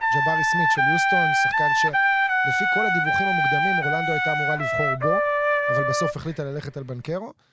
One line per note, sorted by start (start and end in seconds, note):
0.00 0.77 A5
0.77 1.51 G5
1.51 1.90 A5
1.92 2.28 G5
2.28 3.05 F#5
3.05 3.81 G5
3.81 4.58 F#5
4.59 4.97 E5
5.01 6.16 D5